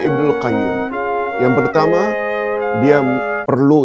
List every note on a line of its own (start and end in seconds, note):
0.00 0.43 A#3
0.00 0.48 C#4
0.00 0.90 F#5
0.07 0.90 A#4
0.48 0.90 C4
0.48 0.90 D#4
0.90 1.75 C#4
0.90 1.32 F4
0.90 1.30 G#4
0.90 1.72 F5
1.30 1.75 F#4
1.30 1.73 A#4
1.72 3.46 G#3
1.72 3.46 G#4
1.72 3.04 C5
1.72 2.58 D#5
2.60 3.46 F5
3.04 3.46 D5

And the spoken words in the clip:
Ibnul Qayyim. Yang pertama, dia perlu